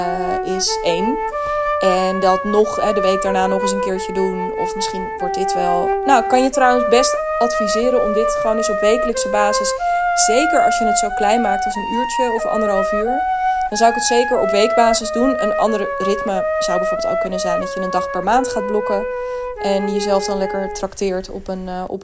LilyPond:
\new Staff \with { instrumentName = "flute" } { \time 4/4 \tempo 4 = 92 fis'4 a'4 d''4 cis''4 | d''4 b'4 a'2 | g'2 d''4 dis''4 | d''4 dis''4 c''4 f''4~ |
f''4 fis''4 ais''4 dis''4 | fis''4 gis''4 e''4 dis''4 | cis''4 dis''4 e''8 dis''8 cis''4 | b'2 gis'2 | }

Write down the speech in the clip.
is één. En dat nog hè, de week daarna nog eens een keertje doen. Of misschien wordt dit wel. Nou, kan je trouwens best adviseren om dit gewoon eens op wekelijkse basis. Zeker als je het zo klein maakt als een uurtje of anderhalf uur. Dan zou ik het zeker op weekbasis doen. Een andere ritme zou bijvoorbeeld ook kunnen zijn dat je een dag per maand gaat blokken. En jezelf dan lekker trakteert op een, uh, op